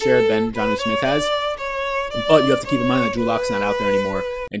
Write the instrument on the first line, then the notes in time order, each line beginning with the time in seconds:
violin
0.00 A4
0.54 B4
0.78 C#5
1.04 D5
1.57 C#5
2.10 D5
2.64 C#5
3.16 B4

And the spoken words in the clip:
share than Jonnu Smith has. But you have to keep in mind that Drew Lock's not out there anymore, and